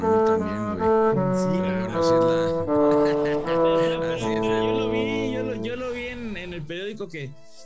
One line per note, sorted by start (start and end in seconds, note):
0.00 0.38 A3
0.38 0.76 G#3
0.78 1.14 A3
1.14 1.90 F#3
1.91 2.65 E3
2.65 3.41 D3
3.43 4.19 E3
4.19 5.71 A2